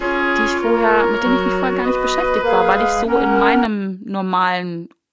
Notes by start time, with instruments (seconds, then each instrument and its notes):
0.00 bassoon C#4, clarinet F4, oboe G#4, flute C#5
0.62 bassoon A#3, oboe A#4
1.21 bassoon F#3, clarinet F#4
1.82 bassoon B3, oboe B4, flute D#5
2.41 bassoon A#3, clarinet G#4, flute F5
2.74 bassoon G#3
3.05 bassoon A#3, clarinet C#4, oboe A#4, flute F#5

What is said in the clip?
die ich vorher, mit denen ich mich vorher gar nicht beschäftigt war, weil ich so in meinem normalen